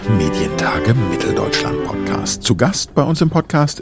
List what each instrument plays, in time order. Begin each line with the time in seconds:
0.00 cello G3, viola D4, violin G4 B4
0.25 cello F#3
0.47 cello E3, viola C4, violin C5
0.68 cello D3, viola D4, violin F#4
0.93 cello C3, viola E4, violin G4 B4
1.17 violin A4
1.42 cello D3, viola D4
1.65 violin F#4
1.78 viola C4
1.89 cello G2, viola B3, violin D4 G4